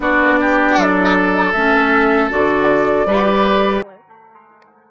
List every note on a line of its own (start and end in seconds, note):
0.00 0.77 B3
0.00 1.54 D4
0.00 0.39 F#4
0.00 1.52 D5
0.40 0.78 G4
0.77 1.53 F#3
0.77 3.07 A4
1.52 2.30 A3
1.52 2.29 C#4
1.52 2.29 E5
2.29 3.05 D3
2.29 3.06 F#4
2.29 3.82 D5
3.05 3.82 G3
3.05 3.82 G4
3.05 3.82 B4